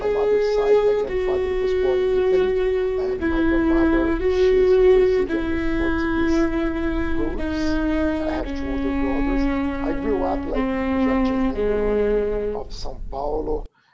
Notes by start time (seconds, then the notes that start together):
0.00 G#4
1.08 F#4
3.19 E4
4.20 F#4
5.28 E4
7.37 D#4
8.44 C#4
10.53 C4
11.54 G#3